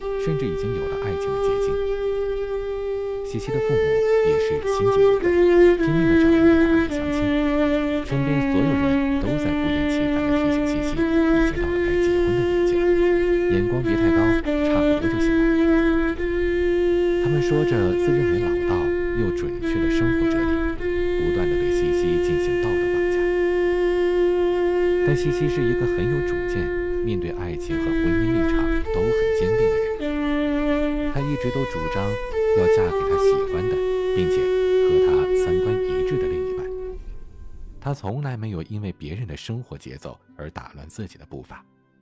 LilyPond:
\new Staff \with { instrumentName = "viola" } { \time 4/4 \tempo 4 = 52 g'2. a'4 | g'8 f'8 e'4 d'4 cis'4 | d'4. e'8 f'2 | e'8 d'8 e'4 f'2~ |
f'4 e'4 f'2~ | f'1 | e'4 a'4 d'4 b'4 | a'8 g'8 fis'2. | }